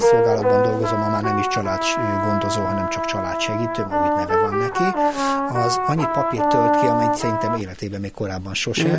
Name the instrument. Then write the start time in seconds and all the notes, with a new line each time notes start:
trombone
0.00 A#3
0.42 B3
0.82 E4
1.23 F#4
1.64 E4
3.90 D4
4.28 A4
4.51 G4
4.74 F#4
4.94 D4
5.13 C#4
5.54 F#4
6.00 E4
6.37 D4
7.19 E4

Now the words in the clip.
szolgálatban dolgozom, ma már nem is család gondozó, hanem csak családsegítő, ma úgy neve van neki, az annyit papírt tölt ki, amennyit szerintem életében még korábban sose.